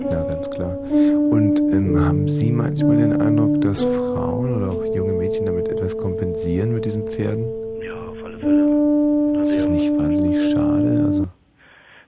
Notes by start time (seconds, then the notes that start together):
0.00 C#4
0.89 D4
1.85 D3
2.78 D4
3.78 B3
4.69 A3
8.42 D4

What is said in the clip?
Ja, ganz klar. Und ähm, haben Sie manchmal den Eindruck, dass Frauen oder auch junge Mädchen damit etwas kompensieren mit diesen Pferden? Ja, auf alle Fälle. Ist das nicht wahnsinnig schade? Also